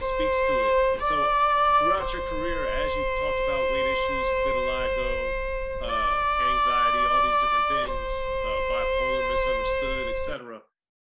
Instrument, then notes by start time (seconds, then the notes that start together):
viola
0.00 C5
1.00 D5
1.99 C5
5.88 D5
7.87 C5